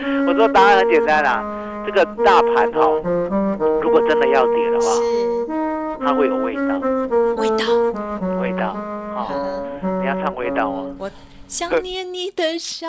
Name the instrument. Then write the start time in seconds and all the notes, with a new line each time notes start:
bassoon
0.00 C#4
0.55 A#3
1.10 G#3
2.16 A#3
2.73 D#3
3.03 F3
3.29 G3
3.58 D#3
3.83 A#3
5.46 D#4
5.99 C4
6.52 C#4
6.80 C4
7.09 A#3
7.35 A3
7.65 A#3
7.92 G#3
8.19 F#3
8.71 G#3
9.27 C#3
9.81 F#3
10.40 C#3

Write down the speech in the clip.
我说答案很简单啦，这个大盘哈，如果真的要跌的话，是。它会有味道。味道，嗯，味道。哈、呵你要唱味道吗？我想念你的笑。